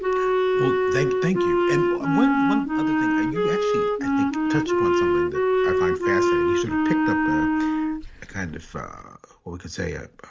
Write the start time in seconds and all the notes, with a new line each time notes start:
0.00 F#4
1.32 F4
1.99 C#4
2.65 D#4
3.32 G#4
3.98 C#4
4.31 D#4
4.65 F4
5.30 F#4
5.99 F4
6.66 D#4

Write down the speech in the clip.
well, thank thank you. And one one other thing, uh, you actually I think touched upon something that I find fascinating. You sort of picked up a, a kind of uh, what we could say a,